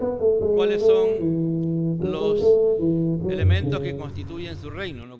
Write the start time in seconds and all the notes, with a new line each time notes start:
0.00 B3
0.19 A3
0.40 G#3
0.80 A3
1.18 E3
2.01 F#3
2.19 G#3
2.40 A3
2.79 E3
3.23 F#3
3.39 F#2
3.62 C#3